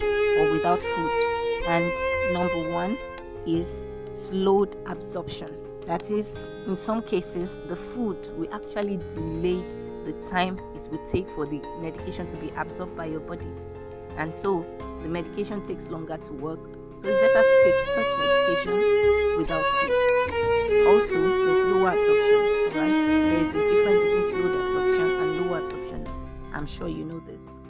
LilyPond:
\new Staff \with { instrumentName = "violin" } { \time 4/4 \tempo 4 = 74 gis'4 ais'4 c''2 | gis'1~ | gis'1~ | gis'1~ |
gis'1~ | gis'4 c''4 cis''4 gis'4 | cis''8 b'8 ais'8 gis'8 fis'4 gis'4 | dis'4 gis'4 fis'2 | }